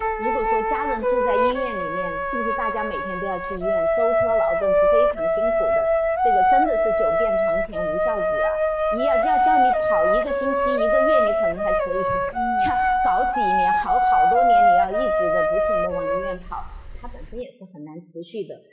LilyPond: \new Staff \with { instrumentName = "flute" } { \time 4/4 \tempo 4 = 117 a'2 b'4 cis''4~ | cis''2. e''4~ | e''4 d''4 e''2 | fis''4 e''2 dis''4~ |
dis''4. e''8 fis''4 dis''4 | cis''4 dis''4 e''8 dis''8 cis''4 | fis''2 gis''4 fis''4 | f''4 dis''2 cis''4 | }